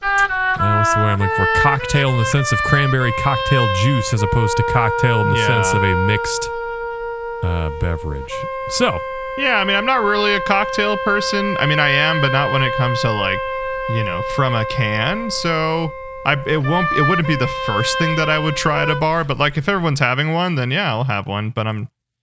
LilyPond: \new Staff \with { instrumentName = "oboe" } { \time 4/4 \tempo 4 = 101 g'8 fis'8 e'4 a'4 b'8 c''8 | d''4 c''2 ais'4~ | ais'1~ | ais'2 c''2~ |
c''1~ | c''1~ | c''1 | d''4 c''2~ c''8 b'8 | }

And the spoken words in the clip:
uh what's the way I'm looking for? Cocktail in the sense of cranberry cocktail juice as opposed to cocktail in the Yeah. sense of a mixed uh beverage. So, Yeah, I mean, I'm not really a cocktail person. I mean, I am, but not when it comes to like, you know, from a can. So I it won't it wouldn't be the first thing that I would try at a bar, but like if everyone's having one, then yeah, I'll have one, but I'm